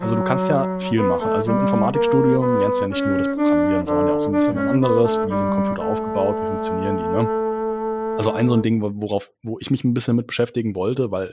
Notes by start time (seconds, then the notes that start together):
0.00 F#3
0.96 B3
1.19 A3
1.46 G3
1.92 A#3
2.39 B3
2.90 C#4
3.36 D4
3.85 D3
4.31 D4
4.54 C#4
4.81 B3
5.03 A3
5.29 G3
5.78 A3